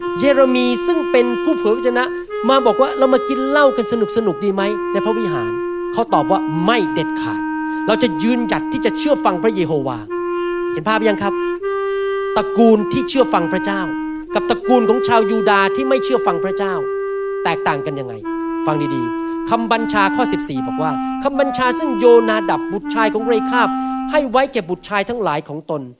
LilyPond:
\new Staff \with { instrumentName = "clarinet" } { \time 4/4 \tempo 4 = 79 f'2. gis'4~ | gis'2 f'2 | dis'1~ | dis'4~ dis'16 f'4 dis'8 f'8 g'8.~ |
g'8. f'8 dis'4. f'8 g'8.~ | g'1 | e'2 d'4 c'4 | b8 e'4. d'8 c'4. | }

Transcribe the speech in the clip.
เยเรมีซึ่งเป็นผู้เผยพระชนะมาบอกว่าเรามากินเหล้ากันสนุกสนุกดีไหมในพระวิหารเขาตอบว่าไม่เด็ดขาดเราจะยืนหยัดที่จะเชื่อฟังพระเยโฮวาเห็นภาพยังครับตระกูลที่เชื่อฟังพระเจ้ากับตระกูลของชาวยูดาห์ที่ไม่เชื่อฟังพระเจ้าแตกต่างกันยังไง ฟังดีๆ คำบัญชาข้อ 14 บอกว่า คำบัญชาซึ่งโยนาดับบุตรชายของเรคาบให้ไว้แก่บุตรชายทั้งหลายของตน